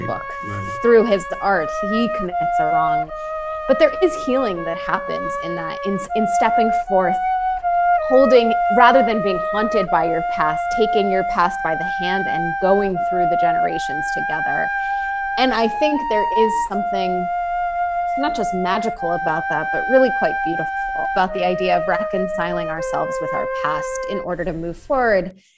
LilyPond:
\new Staff \with { instrumentName = "flute" } { \time 4/4 \tempo 4 = 79 cis''2 dis''4 f''4 | dis''2 cis''2 | f''4 fis''4 f''8 dis''8 f''4 | dis''4 f''2 g''4~ |
g''4 f''4 g''2~ | g''8 gis''8 ais''4 f''2~ | f''4 g''2. | dis''2 c''2 | }